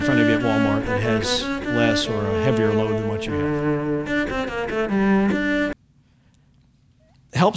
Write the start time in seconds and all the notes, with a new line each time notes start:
0.00 D4
0.40 C#4
0.86 B3
1.01 A3
1.23 B3
1.41 C#4
1.64 D4
2.04 A3
3.26 D3
4.06 D4
4.30 C4
4.48 A#3
4.70 A3
4.89 G3
5.31 D4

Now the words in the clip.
front of you at Walmart that has less or a heavier load than what you have. Help